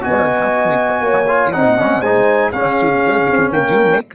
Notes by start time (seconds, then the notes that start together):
0.00 B3 F#4 D#5 G#5
1.00 A#3 C#5
1.28 F4
1.51 C4 D#4 D#5 F#5
1.77 C#4
2.00 G#3 D#4 C5 G#5
2.52 C#4 G#4 F5
3.30 C4
3.52 A#3 A#4 G5